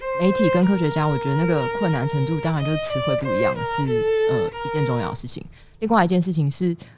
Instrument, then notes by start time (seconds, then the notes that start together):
violin
0.00 C5
0.62 A#4
2.58 D#5
2.89 D5
3.24 C5
3.55 A#4
3.87 A4
4.52 A#4